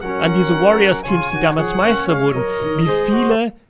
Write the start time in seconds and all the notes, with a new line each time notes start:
0.00 F#3 C#4 A#4 F#5
1.02 C#3 F4 C#5 G#5
1.30 D#3 F#4
1.56 F3 G#4 F#5
1.82 A#3 C#4
2.08 G#3 F5
2.31 F#3 A#4 D#5
2.61 D#3
2.85 G#3 G#4 C5
3.11 F#4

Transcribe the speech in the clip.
an diese Warriors-Teams, die damals Meister wurden, wie viele